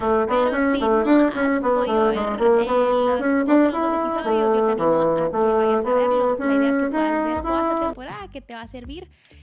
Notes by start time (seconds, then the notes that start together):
0.00 A3
0.27 B3
0.51 C#4
0.80 A3
1.04 D4
1.34 C#4
1.61 B3
1.86 A3
2.14 G#3
2.38 A#3
2.66 B3
3.18 C#4
3.46 D4
3.72 E4
4.24 A3
4.77 E3
5.32 A3
5.83 B3
6.38 C#4
6.91 D#4
7.43 E4